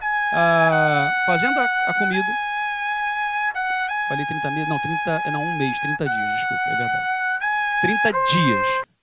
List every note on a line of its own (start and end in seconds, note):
0.00 0.71 G#5
0.71 2.12 F#5
2.12 3.53 G#5
3.54 3.88 F#5
3.88 6.00 G#5
6.04 7.40 F#5
7.40 8.11 G#5
8.13 8.83 C5